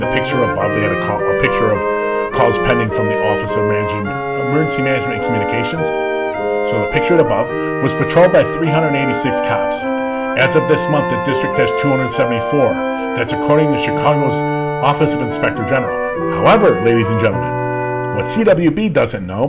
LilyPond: <<
  \new Staff \with { instrumentName = "trumpet" } { \time 4/4 \tempo 4 = 104 g''4 dis''4 d''4 c''4 | d''4 dis''4 c''4 f''4~ | f''2 g''4 f''4~ | f''8 dis''2~ dis''8 f''4 |
g''2 a''2 | f''4 g''2 fis''4~ | fis''2. e''8 d''8 | cis''2 b'2 | }
  \new Staff \with { instrumentName = "horn" } { \time 4/4 c''2 b'4 c''8 ais'8 | gis'4 ais'4 gis'2~ | gis'2 g'4 c''4 | ais'2.~ ais'8 gis'8 |
d''4 c''2.~ | c''4 d''4 c''8 ais'8 a'4~ | a'2. b'4~ | b'4 ais'4 fis'2 | }
  \new Staff \with { instrumentName = "trombone" } { \time 4/4 dis'8 f'8 g'4. f'8 dis'4 | f'4 dis'2 cis'4~ | cis'4 d'4 dis'2 | d'4 g'2 d'4~ |
d'4 e'4 f'2~ | f'2 e'4 d'4~ | d'2~ d'8 e'8 fis'4 | g'4 fis'8 e'8 d'2 | }
  \new Staff \with { instrumentName = "tuba" } { \time 4/4 c8 d8 dis8 f8 g4 gis4 | g8 f8 g4 gis4 cis4 | cis'4 b4 ais4 gis4 | ais4 dis2 ais4 |
b4 c'4 f4. g8 | a4 ais4 c'4 d'4 | d2 d'4 b4 | e4 fis4 b,2 | }
>>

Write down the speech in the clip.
the picture above, they had a, call, a picture of calls pending from the Office of Managing, Emergency Management and Communications. So the picture above was patrolled by 386 cops. As of this month, the district has 274. That's according to Chicago's Office of Inspector General. However, ladies and gentlemen, what CWB doesn't know